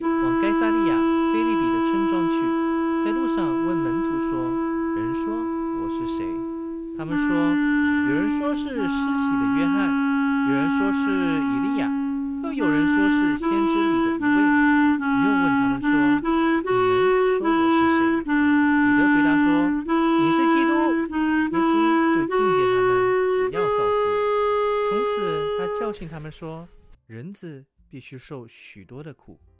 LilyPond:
\new Staff \with { instrumentName = "clarinet" } { \time 4/4 \tempo 4 = 74 e'1~ | e'1~ | e'8. d'2 cis'4~ cis'16~ | cis'2.~ cis'8 d'8~ |
d'8 e'4 d'4 cis'4 d'8 | e'8 fis'4 e'4 d'4.~ | d'8 e'4. dis'8 e'4 fis'8~ | fis'4 gis'2. | }